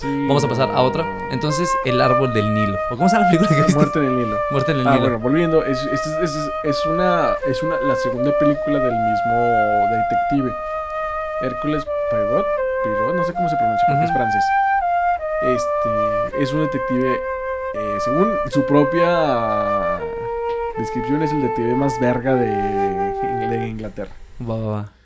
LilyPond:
\new Staff \with { instrumentName = "flute" } { \time 4/4 \tempo 4 = 81 ais'2 c''8 d''8 dis''4 | f''8 dis''8 d''2 dis''4~ | dis''4 d''4 c''4 d''8 dis''8 | f''2 dis''2 |
d''4 c''4 f''4 g''4 | f''8 dis''8 d''4 c''2 | d''4 c''4 d''4 ais'4 | a'2 g'2 | }